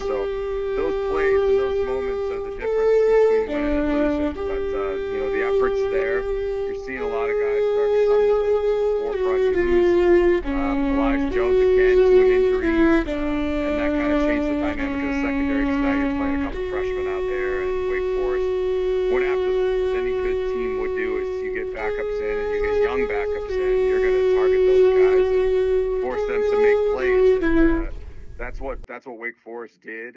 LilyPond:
\new Staff \with { instrumentName = "viola" } { \time 4/4 \tempo 4 = 69 g'2. a'4 | d'4 g'2. | gis'2~ gis'8 fis'8 f'4 | cis'4 fis'4. e'8 d'4~ |
d'4 cis'2 fis'4~ | fis'1~ | fis'4 gis'2 fis'4~ | fis'2 gis'4 fis'8 e'8 | }